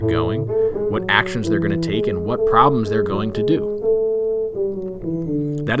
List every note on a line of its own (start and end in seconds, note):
0.00 0.47 A2
0.47 0.71 A3
0.73 0.94 G#3
0.94 1.42 F#3
1.44 1.91 E3
1.91 2.37 G#3
2.37 2.84 A3
2.84 3.08 G#3
3.10 3.33 F#3
3.33 3.81 G#3
3.81 4.53 A3
4.54 4.74 G3
4.74 4.98 F#3
5.02 5.25 E3
5.25 5.70 D3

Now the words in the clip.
going, what actions they're going to take, and what problems they're going to do. That